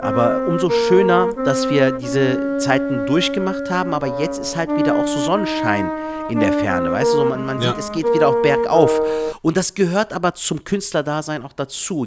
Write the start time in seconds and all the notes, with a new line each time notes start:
0.00 C4
0.67 A#3
1.34 C4
2.01 C#4
3.99 C#3
4.65 D4
5.33 D#4
6.34 D4
6.67 C4
6.98 A#3
7.33 G#3
8.01 A#3
8.69 D#3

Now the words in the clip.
Aber umso schöner, dass wir diese Zeiten durchgemacht haben. Aber jetzt ist halt wieder auch so Sonnenschein in der Ferne. Weißt du, so man, man ja. sieht, es geht wieder auch bergauf. Und das gehört aber zum Künstlerdasein auch dazu.